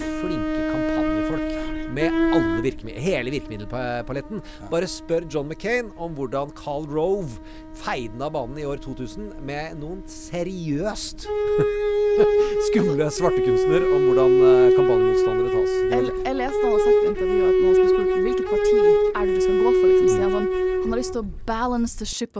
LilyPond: \new Staff \with { instrumentName = "viola" } { \time 4/4 \tempo 4 = 91 dis'2. e'4 | dis'1~ | dis'1~ | dis'1~ |
dis'4 gis'2. | fis'1~ | fis'4 gis'4 fis'2 | gis'4 fis'2. | }